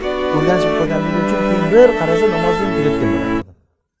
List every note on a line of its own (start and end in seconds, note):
0.00 0.43 B3
0.00 2.59 D4
0.00 0.86 F#4
0.00 0.88 D5
0.43 0.86 A3
0.86 1.71 G3
0.86 1.71 B4
0.86 3.42 E5
1.71 2.57 A3
1.71 3.00 A4
2.58 3.42 A2
2.58 3.42 C#4
3.02 3.42 E4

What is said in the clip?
o'rganish bo'lib qolganligi uchun keyin bir qarasa namozni ham tugatgan bo'ladi odam.